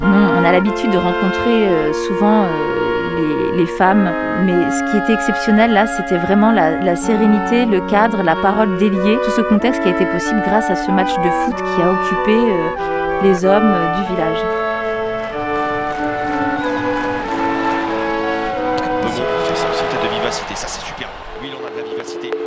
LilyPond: <<
  \new Staff \with { instrumentName = "flute" } { \time 4/4 \tempo 4 = 94 ais'4 f''2 cis''4~ | cis''2 dis''4 f''4~ | f''2. fis''4 | cis''2 d''4 e''4 |
fis''4 g''4 a''2 | g''4 fis''4 e''2 | fis''2 gis''4 a''4 | gis''8 fis''4. e''2 | }
  \new Staff \with { instrumentName = "oboe" } { \time 4/4 f'4 c''2 ais'4~ | ais'2 gis'2~ | gis'2. a'4 | ais'2 b'4 a'4~ |
a'4 b'8 cis''8 d''4. cis''8 | b'8 cis''8 d''4 cis''2 | d''4 a'4 b'4 a'4 | cis''4 b'2. | }
  \new Staff \with { instrumentName = "clarinet" } { \time 4/4 cis'4 f'2.~ | f'2 dis'4 cis'4~ | cis'1~ | cis'4 fis'2 e'4 |
d'4. e'8 fis'2 | g'4 a'2.~ | a'4 d'2 e'4~ | e'4 dis'4 gis'2 | }
  \new Staff \with { instrumentName = "bassoon" } { \time 4/4 ais4 a2 ais4~ | ais2 c'4 cis'4~ | cis'2 cis4 fis4~ | fis2 b4 cis'4 |
d'4 b4 fis4 b4 | e4 d4 a2 | d4 d'8 cis'8 b4 cis'4 | a4 b4 e2 | }
>>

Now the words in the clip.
Non, on a l'habitude de rencontrer euh, souvent euh, les, les, femmes, mais ce qui était exceptionnel là, c'était vraiment la, la, sérénité, le cadre, la parole déliée, tout ce contexte qui a été possible grâce à ce match de foot qui a occupé euh, les hommes du village. Bemont fait ça aussi tête de vivacité, ça c'est super. Oui, on a de la vivacité.